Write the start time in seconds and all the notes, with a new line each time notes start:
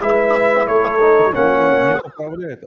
0.00 G#3 E4 B4 E5
0.67 A3 A4 C#5
1.00 D#4
1.32 A#3 C#4 C#5 F#5